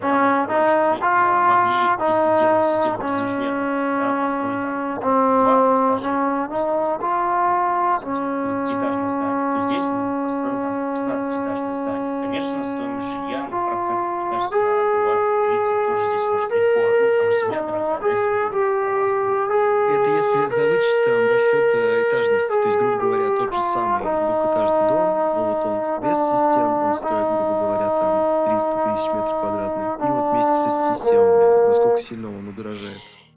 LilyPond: \new Staff \with { instrumentName = "trombone" } { \time 4/4 \tempo 4 = 60 cis'8 dis'8 f'4 dis'4 cis'4~ | cis'4 c'4 cis'8 dis'8 f'4 | cis'1~ | cis'4. f'4 gis'4.~ |
gis'8 ais'4 dis'8 gis'8 g'4 gis'8~ | gis'8 ais'2 gis'8 g'8 f'8 | dis'2 d'4 dis'4~ | dis'2 d'4 ais4 | }